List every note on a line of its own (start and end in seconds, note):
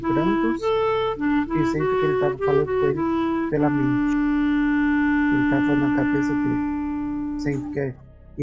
0.00 0.59 E4
0.59 1.16 A4
1.16 1.46 D4
1.46 1.75 E4
1.75 2.34 F#4
2.38 2.64 G4
2.64 2.93 F#4
2.93 3.52 E4
3.55 7.78 D4